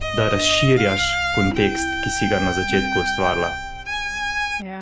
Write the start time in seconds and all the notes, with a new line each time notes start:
0.01 D#5
0.76 F5
1.55 G5
3.85 G#5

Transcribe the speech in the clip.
da razširjaš kontekst, ki si ga na začetku ustvarila. Ja.